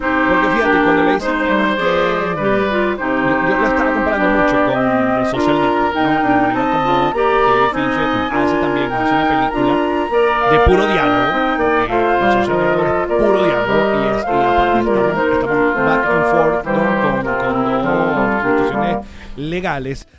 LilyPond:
<<
  \new Staff \with { instrumentName = "flute" } { \time 4/4 \tempo 4 = 101 c''4 g'4 c''4 d''4~ | d''4 c''2 d''4 | dis''4 ais''4 g''4 a''4 | ais''4 gis''2 g''4 |
ais''4. f''8 g''2 | f''4 dis''4 d''4 dis''4 | f''4 d''8 c''8 ais'8 c''8 d''4 | c''4 ais'4 a'4 g'8 a'16 ais'16 | }
  \new Staff \with { instrumentName = "oboe" } { \time 4/4 g'2 c''2 | b'4 g'2.~ | g'4 ais'2 dis''4 | d''4 dis''4 ais'2~ |
ais'4 d''4 dis''4. d''8 | c''4 ais'8 a'8 ais'2 | c''4 ais'4 f'2 | g'4 f'8 e'8 f'2 | }
  \new Staff \with { instrumentName = "clarinet" } { \time 4/4 dis'4 d'4 dis'4 gis'4 | g'8 f'8 dis'2 d'4 | c'4 f'4 dis'4. f'8 | g'4 dis'4 f'4 dis'4 |
f'4 ais'2 dis'4 | f'2. g'4 | f'4. dis'8 d'8 c'8 ais4 | g4 c'2 d'8 ais8 | }
  \new Staff \with { instrumentName = "bassoon" } { \time 4/4 c'4 ais4 gis8 g8 f4 | g4 c4 c'4 b4 | c'4 d'4 dis'8 d'8 c'4 | ais4 c'4 d'4 dis'4 |
d'4 ais4 dis'8 d'8 c'8 ais8 | a8 g8 f4 ais8 gis8 g4 | a4 ais4. a8 ais4 | e4 c4 f8 g8 ais8 g8 | }
>>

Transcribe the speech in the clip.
Pues. Porque fíjate, cuando le dices, bueno, es que. mm, yo, yo la estaba comparando mucho con The Social Network, ¿no? En la manera como David Fincher Mm. hace también, nos hace una película de puro diálogo, porque The Social Network es puro diálogo y es y aparte estamos estamos back and forth, ¿no? Con, con dos situaciones legales.